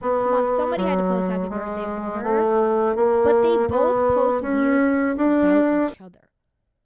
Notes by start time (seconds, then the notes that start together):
0.01 B3
0.76 F#3
1.49 G#3
2.23 A3
2.95 A#3
3.70 B3
4.41 C#4
5.16 D4